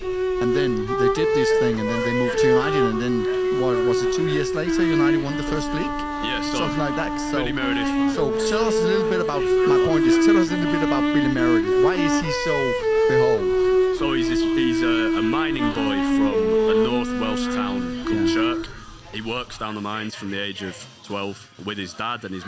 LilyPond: \new Staff \with { instrumentName = "viola" } { \time 4/4 \tempo 4 = 103 fis'4. g'8 a'4 b'4 | a'8 g'8 fis'2. | e'4 d'2.~ | d'4 cis'4 a2 |
fis'4 e'4 d'4. e'8 | fis'8 d'8 b'4 a'4 fis'4 | e'2~ e'8. d'16 cis'4 | a4 b2 e'4 | }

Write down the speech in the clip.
And then they did this thing, and then they moved to United, and then what was it? Two years later, United won the first league. Yeah, so something like that. So, Billy Meredith. So tell us a little bit about. My point is, tell us a little bit about Billy Meredith. Why is he so behold? So he's this, he's a, a mining boy from a North Welsh town called Yeah. Chirk. He works down the mines from the age of 12 with his dad and his